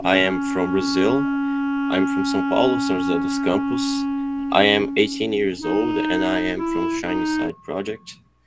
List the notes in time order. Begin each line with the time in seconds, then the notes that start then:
0.00 C#4
5.60 D#4
6.55 E4
7.02 D#4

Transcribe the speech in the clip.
I am from Brazil. I'm from São Paulo, São José dos Campos. I am 18 years old and I am from Shiny Side Project.